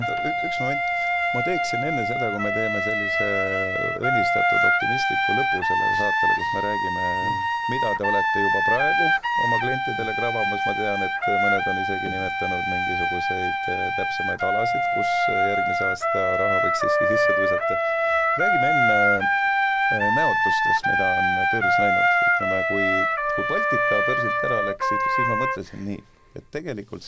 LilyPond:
\new Staff \with { instrumentName = "trumpet" } { \time 4/4 \tempo 4 = 75 f''2. e''4~ | e''4 f''4 g''4 a''4 | ais''2 a''4 g''8 ais''8 | g''2 f''8 g''4.~ |
g''2 f''2 | e''4 d''4 e''4 f''4 | g''4 a''4 g''4 f''4 | e''4 d''2 c''4 | }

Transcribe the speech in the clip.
oota, üks moment, ma teeksin enne seda, kui me teeme sellise õnnistatud optimistliku lõpu sellele saatele, kus me räägime mm., mida te olete juba praegu oma klientidele kravamas, ma tean, et mõned on isegi nimetanud mingisuguseid äh, täpsemaid alasid, kus järgmise aasta raha võiks siiski sisse tuisata. räägime enne äh, näotustest, mida on börs näinud, ütleme, kui, kui Baltika börsilt ära läks, siis, siis ma mõtlesin nii, et tegelikult